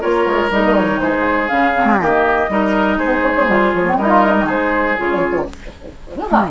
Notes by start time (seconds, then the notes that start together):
0.00 A#3 F4 A#4 C#5
0.26 G#3
0.50 G3 D#4 D#5
0.75 C#5
1.00 G#3 G#4 C5
1.48 C#3 C#4 F5
1.74 C4
1.99 D#3 A#3 G4 D#5
2.49 G3 D#4 A#4
2.97 G#3 G#4 C5
3.47 G3 F4
3.73 F3 C#5
3.97 G3 D#4 A#4 D#5
4.45 G#3 G#4 C5
4.96 C#3 F4 C#5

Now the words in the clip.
ストレス要因があるかどうかとか、はい。そういうことも聞きながら、まあ、検討をつけていくのが、はい。